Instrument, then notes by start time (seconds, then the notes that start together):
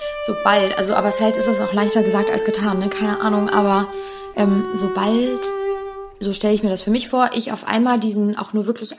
violin
0.00 D5
0.89 C5
1.75 A4
2.65 G4
4.34 F#4
5.24 G4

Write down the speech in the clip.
sobald, also aber vielleicht ist das auch leichter gesagt als getan, ne? Keine Ahnung, aber ähm, sobald, so stelle ich mir das für mich vor, ich auf einmal diesen auch nur wirklich